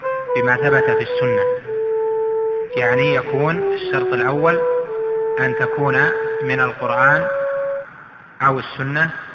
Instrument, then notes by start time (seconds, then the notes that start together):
horn
0.01 C5
0.27 B4
0.54 A4
1.05 B4
1.64 A4
2.69 B4
3.24 A4
3.52 G4
3.78 F#4
4.32 B4
4.86 A4
6.76 C#5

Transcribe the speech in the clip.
بما ثبت في السنة. يعني يكون الشرط الأول أن تكون من القرآن أو السنة